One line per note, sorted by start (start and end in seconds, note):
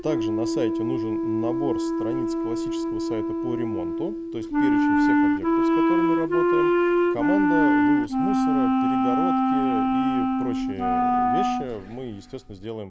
0.00 4.48 E4
4.50 5.39 D4
5.40 6.28 E4
6.28 7.16 F4
7.16 8.06 D4
8.08 10.76 C4
10.76 11.65 B3